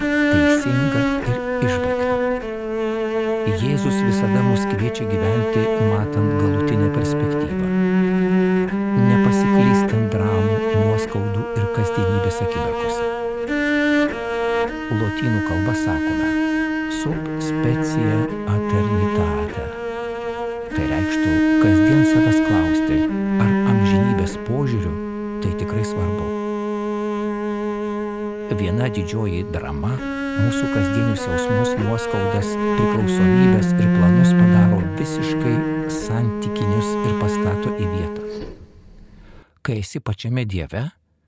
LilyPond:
\new Staff \with { instrumentName = "cello" } { \time 4/4 \tempo 4 = 50 d'8 cis'8 b4 a4 g4 | a4 d4~ d16 fis4 g8.~ | g16 a4 ais2 d'8 ais16~ | ais16 dis'2 dis4 gis8.~ |
gis16 ais4 dis'2 g8.~ | g16 gis2.~ gis8.~ | gis4 cis'4 b8 ais8 gis8 fis8 | f4 dis4 gis2 | }